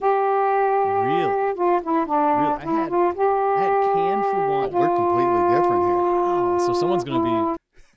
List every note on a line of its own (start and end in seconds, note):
0.00 1.54 G4
1.54 1.80 F4
1.82 2.06 E4
2.06 2.58 D4
2.62 2.87 E4
2.87 3.13 F4
3.14 4.68 G4
4.68 7.03 F4
7.06 7.57 E4